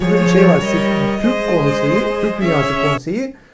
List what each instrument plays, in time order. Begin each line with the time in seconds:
0.00 cello F3, viola G#4, violin C#5
0.60 cello G3, viola A#4, violin D#5
1.21 cello G#3, viola G#4, violin C5
2.40 cello C#4, violin C#5 E5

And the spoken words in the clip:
Bugün şey var 8, Türk Konseyi, Türk Dünyası Konseyi